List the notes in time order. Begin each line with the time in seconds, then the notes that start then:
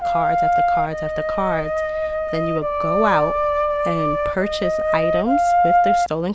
0.00 F5
0.88 D#5
2.61 D5
4.36 D#5
5.23 F5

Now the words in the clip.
cards after cards after cards. Then you will go out and purchase items with the stolen